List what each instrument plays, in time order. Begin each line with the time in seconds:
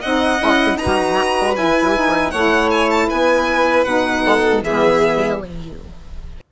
0.00 bassoon C4, saxophone D#4, violin D#5 F#5
0.38 bassoon C#4, saxophone E4
0.75 bassoon D#4, saxophone F#4, violin B4 A#5
1.55 saxophone E4, bassoon E4, violin G#5
1.94 saxophone D#4
2.30 bassoon A3, saxophone E4, violin C#5 F#5
2.70 violin G#5
2.90 violin A5
3.06 bassoon B3, violin B4 G#5
3.84 bassoon B2, saxophone D#4, violin F#5
4.25 violin A4
4.62 bassoon E3, saxophone B3, violin G#4 E5